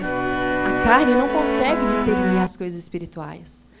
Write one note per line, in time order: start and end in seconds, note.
0.00 0.84 B2
0.00 1.23 D4
0.00 1.65 F#4
0.00 2.47 B4
0.84 1.25 B3
1.26 1.66 A3
1.26 1.64 C#4
1.64 2.05 G#3
1.64 2.46 B3
1.64 2.06 E4
2.05 2.46 F#3
2.05 2.47 F#4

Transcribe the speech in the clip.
A carne não consegue discernir as coisas espirituais.